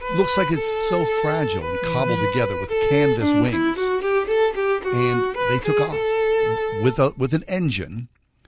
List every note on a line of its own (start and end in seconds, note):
0.00 0.54 B4
0.55 1.61 A4
1.61 2.68 B4
2.68 3.20 A4
3.20 3.47 D4
3.51 3.76 E4
3.76 4.01 F#4
4.01 4.27 G4
4.27 4.54 A4
4.55 4.81 G4
4.83 5.34 F#4
5.34 5.61 B4
5.63 5.90 G#4
5.91 6.98 A4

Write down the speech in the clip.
looks like it's so fragile and cobbled Mhm. together with canvas wings, and they took off with a with an engine,